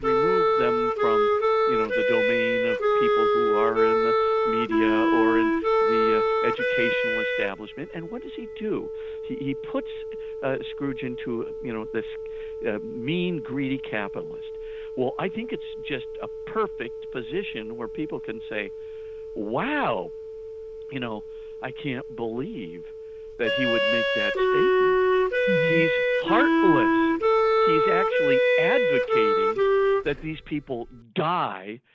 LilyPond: \new Staff \with { instrumentName = "clarinet" } { \time 4/4 \tempo 4 = 64 a'4 gis'8 a'8 b'4 gis'4 | a'4 e'4 a'4 b'4 | a'1~ | a'1~ |
a'1~ | a'1~ | a'4 cis''4 fis'4 b'4 | e'4 a'4 b'4 a'8 g'8 | }